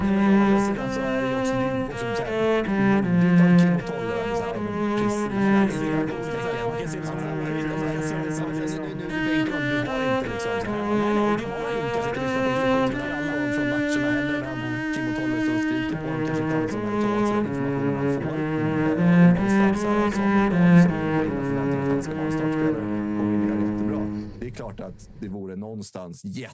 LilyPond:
\new Staff \with { instrumentName = "cello" } { \time 4/4 \tempo 4 = 79 g4 c'4. ais8 a8 g8 | f4 ais4 gis4 g8 dis8 | ais4 dis2. | dis'8 d'8 c'8 ais8 gis4 ais4 |
c'4 d'2 dis'4~ | dis'4 dis4 gis4 cis4 | dis4 f8 g8 gis8 g8 f8 dis8 | cis4 dis4 gis,2 | }